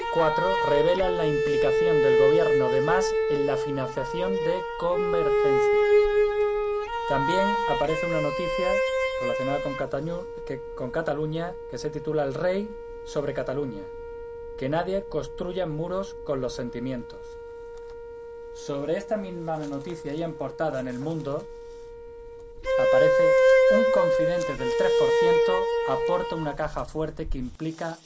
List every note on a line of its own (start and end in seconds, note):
0.00 0.98 A#4
1.00 3.93 A4
3.93 4.90 A#4
4.90 6.86 G#4
6.86 7.84 A#4
7.88 9.83 C5
9.83 22.62 A#4
22.65 24.57 C5
24.57 26.54 A#4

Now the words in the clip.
4 revelan la implicación del gobierno de Mas en la financiación de Convergencia. También aparece una noticia relacionada con, Cataluña que se titula El rey sobre Cataluña. Que nadie construya muros con los sentimientos. Sobre esta misma noticia y en portada en el mundo aparece un confidente del 3% aporta una caja fuerte que implica